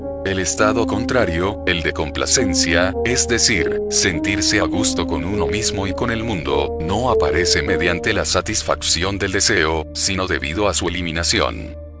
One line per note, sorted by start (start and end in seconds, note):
0.00 0.58 C#4
0.58 1.17 C4
1.18 2.34 C#4
2.34 2.92 C4
2.92 3.51 A#3
3.52 4.11 G#3
4.12 4.71 D#4
4.73 5.30 C4
5.30 5.86 G#3
5.86 6.45 C#4
6.47 7.06 A#3
7.08 7.66 A3
7.66 8.25 A#3